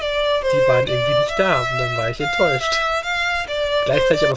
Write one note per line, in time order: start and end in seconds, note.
0.00 0.42 D5
0.42 0.85 C5
0.87 1.28 D5
1.28 2.15 E5
2.19 2.60 F5
2.60 3.03 E5
3.03 3.46 F5
3.47 3.91 D5
3.92 4.13 C5
4.13 4.32 D5